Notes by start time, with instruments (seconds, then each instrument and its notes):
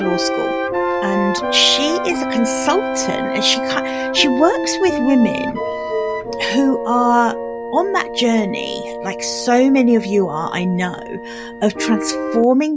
0.00 tuba E4, trombone G4, horn C5, trumpet G5
0.70 tuba F4, trombone F4, trumpet A5
1.38 tuba B3, horn D5, trumpet G5
2.09 tuba C4, trombone E4, horn C5
4.14 tuba F4, trombone F4, trumpet A5
4.50 tuba E4
4.85 tuba D4, horn D5
5.18 tuba C4
5.54 tuba A#3, horn D#5, trumpet B5
5.88 tuba A3
6.23 tuba A#3, horn C#5, trumpet A#5
7.61 horn D5
11.74 tuba D#4, trombone G4, horn A#4
12.10 horn C5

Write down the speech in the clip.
Law School and she is a consultant and she, she works with women who are on that journey, like so many of you are, I know, of transforming